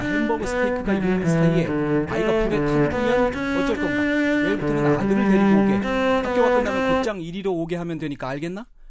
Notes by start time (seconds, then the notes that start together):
0.00 D4
0.43 B3
0.85 G3
1.01 F#3
1.23 E3
1.66 D3
2.10 A3
2.50 D3
2.91 B3
3.33 C#4
3.75 D4
4.60 D3
4.99 G3
5.83 C4
6.24 B3
6.66 C4